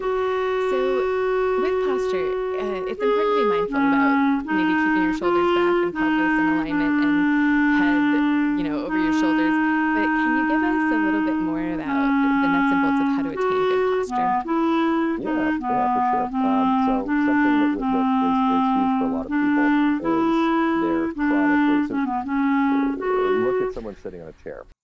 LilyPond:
\new Staff \with { instrumentName = "clarinet" } { \time 4/4 \tempo 4 = 81 fis'1 | gis'4 cis'4 dis'4 f'4 | dis'4 d'2. | dis'1 |
cis'2 fis'4 b8 e'8~ | e'8 dis'8 b4 c'4 d'4 | c'2 d'4 e'4~ | e'8 d'4 cis'16 b16 cis'4 fis'4 | }